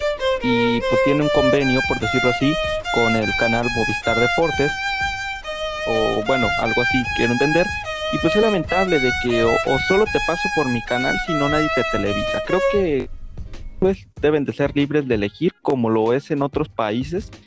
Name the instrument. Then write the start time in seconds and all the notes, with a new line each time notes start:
violin
0.00 D5
0.19 C5
0.40 A#4
0.80 C5
1.21 D5
1.60 G5
2.01 F5
2.40 D#5
2.84 F5
3.21 G5
3.62 G#5
4.03 F5
4.41 G5
5.44 D#5
6.25 F5
6.64 G5
7.03 G#5
7.84 D#5
8.69 E5
8.87 F#5
9.29 D#5
9.45 E5
9.66 F#5
10.05 G#5
10.87 F#5
11.26 E5
12.05 D#5
12.48 C#5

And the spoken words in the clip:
y pues tiene un convenio, por decirlo así, con el canal Movistar Deportes, o bueno, algo así quiero entender, y pues es lamentable de que o, solo te paso por mi canal si no nadie te televisa. Creo que pues deben de ser libres de elegir como lo es en otros países,